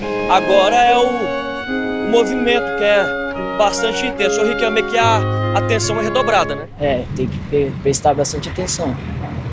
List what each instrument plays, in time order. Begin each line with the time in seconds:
0.00 tuba G#3, horn D#4, violin C5, oboe G#5
0.80 tuba A#3, horn C#4, violin C#5, oboe F#5
1.65 tuba C4, horn D#4, violin G#4
2.48 horn C#4, tuba C#4, oboe F5
3.31 tuba F#3, violin A#4, oboe D#5
3.76 oboe F5
3.91 oboe F#5
4.16 tuba G#3, violin G#4, oboe F5
4.58 violin F#4
4.97 tuba G#2, horn C4, oboe D#5
5.40 violin F4
5.80 tuba C#3, horn G#3, oboe C#5